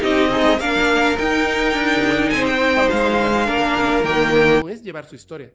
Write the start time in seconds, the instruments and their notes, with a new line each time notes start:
0.00 cello C4, viola D#4, violin G4 D#5
0.30 violin D#4, viola G#4
0.59 cello A#3, viola D4, violin A#4 F5
1.17 viola D#4, cello D#4, violin G5
1.73 cello D4
2.29 cello C4, violin C5 G#5
2.45 violin G5
2.90 cello G#3, violin F5
3.45 cello A#3, viola D4, violin A#4
4.03 cello D#3, viola A#3, violin G5